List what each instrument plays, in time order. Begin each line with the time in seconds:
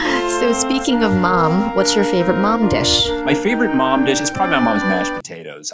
0.00 bassoon A3, clarinet F4, oboe C5, flute F5
0.43 clarinet C4
0.85 bassoon A#3, clarinet D4, oboe A#4
1.33 clarinet C4
1.74 clarinet D4
2.16 bassoon C4, clarinet D#4
2.59 bassoon D4, clarinet F4
3.02 bassoon A#3, clarinet D4
3.45 clarinet D#4, bassoon D#4, flute G5
3.91 bassoon D4
4.32 bassoon C4, clarinet D4, oboe D5
4.78 bassoon B3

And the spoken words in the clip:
So speaking of mom, what's your favorite mom dish? My favorite mom dish is probably my mom's mashed potatoes.